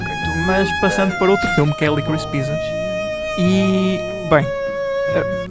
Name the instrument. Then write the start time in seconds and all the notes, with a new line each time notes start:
violin
0.00 G#5
1.09 F5
1.64 D#5
4.40 C#5